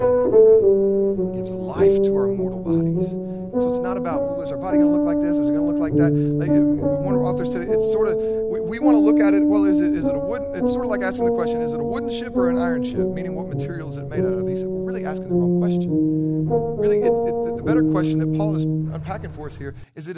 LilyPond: \new Staff \with { instrumentName = "tuba" } { \time 4/4 \tempo 4 = 102 b8 a8 g4 fis4 g4 | fis8 e8 fis4 b4 cis'4 | d'2 d4 d'8 cis'8 | b4 a2 d'4~ |
d'4 cis'4 b4 ais4~ | ais4 b4 fis4 cis4 | fis2 f4 dis4 | ais8 gis8 ais4 dis2 | }